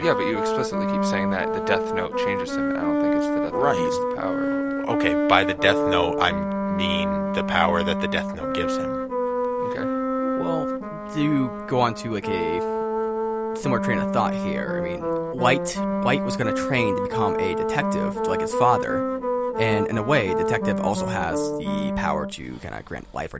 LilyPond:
\new Staff \with { instrumentName = "bassoon" } { \time 4/4 \tempo 4 = 86 b8 a8 g4 a4 b8 cis'8 | d'4 b4 cis'4 d'4 | d4 g2. | c'4 b4 c'4. gis8~ |
gis4. a2 g8~ | g4 f8 e8 f8 g4 c'8 | b8 a4 g8 a8 b8 c'8 b8 | a8 gis8 a8 g8 fis8 d8 g4 | }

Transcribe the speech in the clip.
yeah, but you explicitly keep saying that the Death Note changes him. I don't think it's the Death Note. Right. It's the power. Okay, by the Death Note, I mean the power that the Death Note gives him. Okay. Well, to go on to like a similar train of thought here, I mean, White Light was going to train to become a detective, like his father, and in a way, detective also has the power to kind of grant life or